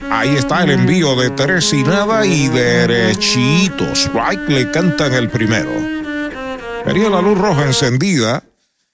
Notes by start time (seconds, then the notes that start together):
0.00 C#4
0.51 F#3
1.04 C#3
1.59 G#3
2.11 C#3
2.37 D#3
2.66 F3
2.91 F#3
3.14 G#3
3.68 C#4
4.23 D4
5.29 D#4
6.04 D4
6.33 C4
6.59 A#3
6.84 G#3
7.37 A#3